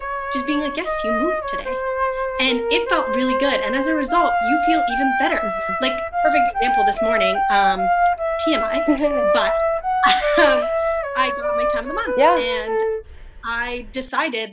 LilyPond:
\new Staff \with { instrumentName = "flute" } { \time 4/4 \tempo 4 = 147 cis''2 dis''4. cis''8 | c''2 ais'4 c''4~ | c''2 f''2 | g''4 e''2 f''4 |
g''4 e''4 g''4 f''4 | e''2 d''4 e''4 | fis''4 d''4 e''4 cis''4 | d''4 cis''8 b'4. a'4 | }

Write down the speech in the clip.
just being like yes you moved today. And it felt really good. And as a result you feel even better. Mm-hmm. like perfect example this morning um tmi but um, I got my time of the month. Yeah. And I decided